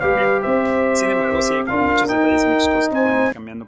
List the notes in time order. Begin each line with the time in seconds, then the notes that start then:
0.00 G3 G4 B4 F5
0.41 C4 C5 E5
1.66 D4 F4 A#4 F5
2.08 D#4 G5
2.91 C4 C5 G#5